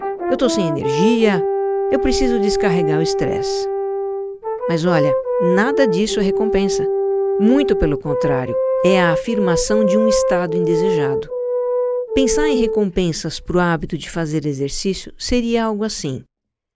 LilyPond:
\new Staff \with { instrumentName = "horn" } { \time 4/4 \tempo 4 = 149 g'8 f'8 e'4 a'4 g'4~ | g'1~ | g'2. a'8 b'8 | c''4 b'4 a'4 g'4~ |
g'1 | b'4 c''2 b'4 | c''2 a'2 | b'2 a'2 | }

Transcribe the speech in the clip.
Eu estou sem energia. Eu preciso descarregar o estresse. Mas olha, nada disso é recompensa. Muito pelo contrário, é a afirmação de um estado indesejado. Pensar em recompensas para o hábito de fazer exercício seria algo assim: